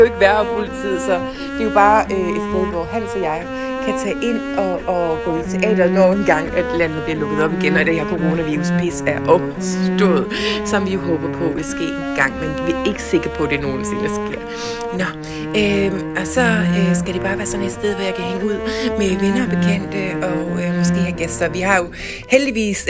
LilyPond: \new Staff \with { instrumentName = "cello" } { \time 4/4 \tempo 4 = 88 ais4 c'4 cis'4 gis4 | ais4 c'4 cis'4 ais4 | fis4 cis'8 b8 ais8 gis8 fis8 gis8 | f16 ais16 f8 cis4 fis4 gis4 |
cis4 cis'4 c'4 ais4 | gis4 ais4 dis2 | f4 ais,4 ais4 a4 | g8 f8 dis4 f4 ais,4 | }